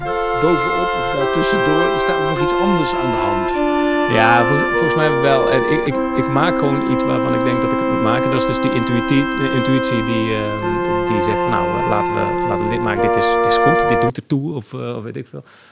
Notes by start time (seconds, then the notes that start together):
0.00 F4 A4 C5 F5
1.17 E4 G4 G5
2.34 F4 A5
2.92 E4
3.53 D4 D5
4.09 C4
4.70 A#3 G5
5.87 C4 E4 C5
10.60 F3 F4 A5
12.94 A#3 D5 F5